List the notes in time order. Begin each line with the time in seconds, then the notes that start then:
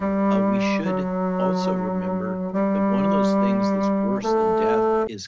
0.00 G3
0.83 F#3
2.52 G3
4.22 A3